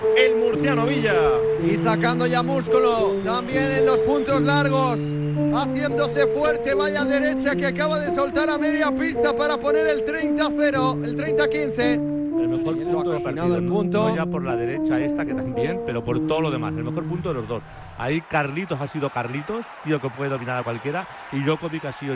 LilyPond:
\new Staff \with { instrumentName = "tuba" } { \time 4/4 \tempo 4 = 112 a4 d4 a4 e4~ | e4 a8 g8 fis8 d8 a4 | d2 d'8 c'8 ais8 a8 | ais8 g8 c'4 f4 f'8 e'8 |
d'8 c'8 ais4 a4 d'4 | d4 a4 d'4 e'4 | f'4 f2 f'8 dis'8 | d'8 c'8 ais4 dis2 | }